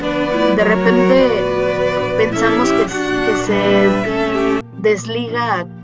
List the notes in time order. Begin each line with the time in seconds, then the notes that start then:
0.00 B3 D4 B4 D5
0.31 E4
0.58 F#3 F#4 A#4 C#5
1.16 B3 B4 D5
2.29 C#4 E4 A4 E5
2.61 G4
2.87 D4 F#4 F#5
3.46 G3 B4 E5
4.04 A3 C#4 A4
4.33 G4